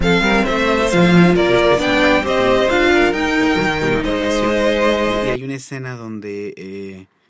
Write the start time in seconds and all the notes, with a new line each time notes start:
0.00 F3 C4 A4 F5
0.20 G3 A#4
0.44 A3 C5 E5
0.90 F3 F4 F5
1.34 A#3 A#4 D5
1.77 B3 D4 D5 G5
2.23 C4 G4 C5 D#5
2.68 D4 F4 F5
2.93 A#4
3.12 D#4 G5
3.59 D#3
4.03 G#3 C5 D#5